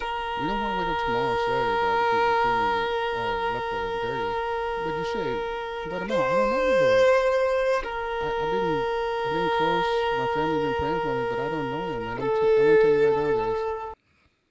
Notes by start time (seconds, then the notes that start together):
0.00 A#4
6.08 C5
7.83 A#4
12.20 A4